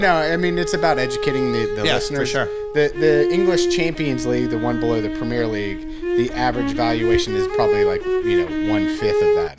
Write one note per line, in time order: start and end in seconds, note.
0.00 2.92 G#4
2.94 3.93 F4
3.93 6.01 D#4
6.01 6.26 F4
6.29 6.53 D#4
6.55 6.75 C#4
6.75 6.99 D#4
6.99 7.24 F4
7.27 7.49 F#4
7.49 7.98 G#4
8.00 8.22 F#4
8.22 8.47 F4
8.48 8.97 D#4
8.98 9.47 G#4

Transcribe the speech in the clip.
no, I mean, it's about educating the, the Yeah, for listeners. sure. The the English Champions League, the one below the Premier League, the average valuation is probably like you know one fifth of that.